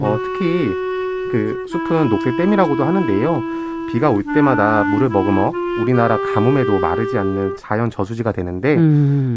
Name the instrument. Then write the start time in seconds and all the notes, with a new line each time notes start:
clarinet
0.02 F#4
1.69 E4
4.23 D4
5.07 E4
5.50 F4
5.90 G4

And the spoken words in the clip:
어, 특히 그 숲은 녹색 댐이라고도 하는데요. 비가 올 때마다 물을 머금어 우리나라 가뭄에도 마르지 않는 자연 저수지가 되는데 음.